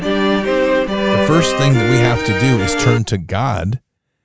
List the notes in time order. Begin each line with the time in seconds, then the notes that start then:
0.00 G3 D4 G4 D5
0.42 C4 D#4 C5
0.86 G3 G4 B4 D5
1.28 C4 C5 D#5
1.72 D4 F4 A#4 F5
2.12 D#4 G5
2.56 A#3 D4 F5
2.78 G#4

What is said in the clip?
The first thing that we have to do is turn to God